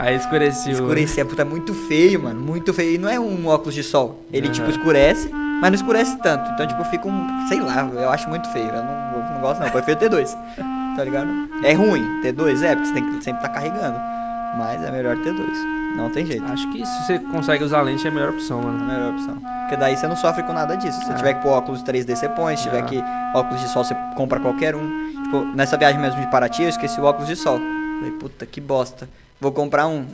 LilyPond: \new Staff \with { instrumentName = "clarinet" } { \time 4/4 \tempo 4 = 68 b4 e'2.~ | e'4 dis'4 d'8 c'8 ais4 | c'4 ais2. | c'8 d'8 dis'4 d'4 ais4~ |
ais4 dis'4. cis'8 b8 cis'8 | dis'4 cis'4 b2~ | b4 ais4 b4. cis'8 | dis'8 cis'8 b4 ais4 dis'4 | }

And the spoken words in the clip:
Aí escureceu. Escurecia, puta, é muito feio, mano. Muito feio. E não é um óculos de sol. Ele, tipo, Aham. escurece, mas não escurece tanto. Então, tipo, fica um. Sei lá, eu acho muito feio. Eu não, eu não gosto, não. Prefiro ter dois. Tá ligado? É ruim ter dois, é, porque você tem que sempre estar carregando. Mas é melhor ter dois. Não tem jeito. Acho que se você consegue usar lente é a melhor opção, É mano. a melhor opção. Porque daí você não sofre com nada disso. Se É. tiver que pôr óculos 3D, você põe. Se tiver É. que óculos de sol, você compra qualquer um. Tipo, nessa viagem mesmo de Paraty, eu esqueci o óculos de sol. Falei, puta, que bosta. Vou comprar um.